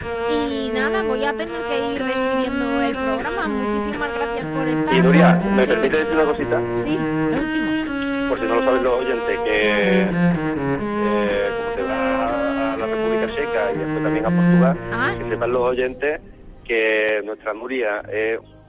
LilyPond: \new Staff \with { instrumentName = "cello" } { \time 4/4 \tempo 4 = 122 ais4 a2 ais4 | c'4 cis'4 c'8 ais8 gis4 | ais4 dis4 f4 g8 a8 | ais4 ais,4 dis4 dis'4 |
cis'4 c'4 ais4. gis8 | fis8 f8 dis8 cis8 gis4 ais4 | c'4 cis'4 a4 ais4 | dis4 f4 ais,2 | }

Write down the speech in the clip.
Y nada, voy a tener que ir despidiendo el programa. Muchísimas gracias por estar. y Nuria, tu- ¿me dime. permite decir una cosita? Sí, lo último. Por si no lo saben los oyentes, que eh, como te vas a, a la República Checa y después también a Portugal, Ah. que sepan los oyentes que nuestra Nuria es